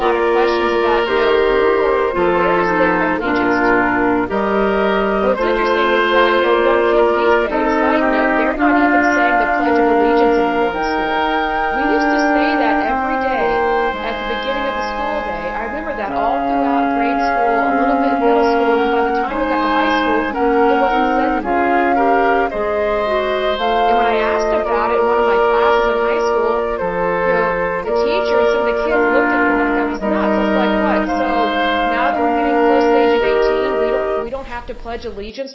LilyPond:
<<
  \new Staff \with { instrumentName = "flute" } { \time 4/4 \tempo 4 = 56 d''4 c''2 ais'4 | dis''4 c''4 d''4 dis''4 | f''2 g''2~ | g''4 gis''2 f''4~ |
f''4. fis''8 gis''4 fis''4 | f''4 dis''4 f''8 dis''8 d''4~ | d''4 c''4 d''4 ais'4 | dis''4 f''2 dis''4 | }
  \new Staff \with { instrumentName = "oboe" } { \time 4/4 ais'2 a'4 f'4 | ais'4 c''4. ais'8 a'8 g'8 | f'4 ais'2. | c''2. gis'4~ |
gis'4 ais'4 c''4 ais'4 | gis'8 ais'8 c''2 ais'4~ | ais'4 a'4 ais'4 f'4 | ais'4 c''4 ais'2 | }
  \new Staff \with { instrumentName = "clarinet" } { \time 4/4 f'4 g'4 f'8 dis'8 d'4 | g'4 f'2 dis'4 | d'2 dis'2~ | dis'2. cis'4~ |
cis'2 dis'4 cis'8 dis'8 | f'8 g'8 gis'8 fis'8 f'2~ | f'2. d'4 | dis'2 d'4 g'4 | }
  \new Staff \with { instrumentName = "bassoon" } { \time 4/4 ais4 dis4 f4 ais,4 | g4 a4 ais4 c'4 | d'4 ais4 dis'4 d'4 | c'8 ais8 gis2 cis4 |
cis'8 c'8 ais4 gis4 ais8 c'8 | cis'4 gis4 a4 ais4~ | ais4 f4 ais4. gis8 | g4 gis4 ais4 dis4 | }
>>